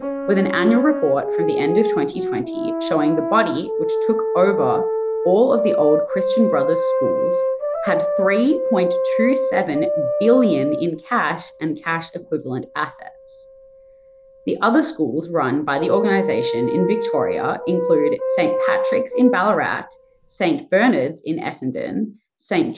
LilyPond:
\new Staff \with { instrumentName = "horn" } { \time 4/4 \tempo 4 = 99 cis'2 gis'4. fis'8 | e'2 a'2~ | a'4 d''4 c''2~ | c''8 d''16 e''16 d''4 c''2 |
d''2 c''2~ | c''1~ | c''2 ais'2~ | ais'4 b'4 c''4. b'8 | }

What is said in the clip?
with an annual report from the end of 2020 showing the body, which took over all of the old Christian Brothers schools, had 3.27 billion in cash and cash equivalent assets. The other schools run by the organisation in Victoria include St Patrick's in Ballarat, St Bernard's in Essendon, St.